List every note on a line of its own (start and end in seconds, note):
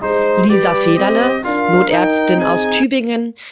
0.00 0.49 G#3
0.00 0.48 D#4
0.00 0.49 C5
0.00 0.48 C5
0.48 0.96 G3
0.48 1.43 G4
0.48 0.93 B4
0.48 0.96 D5
0.93 1.44 C4
0.93 1.40 C5
0.93 1.44 D#5
1.43 1.88 D4
1.43 1.89 F4
1.43 2.38 A#4
1.43 1.92 F5
1.88 2.34 D#4
1.88 2.84 D#4
1.88 2.39 G5
2.34 2.82 C4
2.34 2.84 G#4
2.34 2.84 G#5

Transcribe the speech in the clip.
Lisa Federle, Notärztin aus Tübingen,